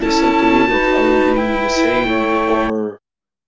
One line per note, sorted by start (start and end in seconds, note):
0.00 0.68 C#4
0.00 0.68 E4
0.00 0.68 A4
0.00 1.36 A5
0.68 1.36 D#4
0.68 1.37 F#4
0.68 2.07 B4
1.36 2.03 E4
1.36 2.70 E4
1.36 2.70 G5
2.03 2.70 A3
2.03 2.70 C#5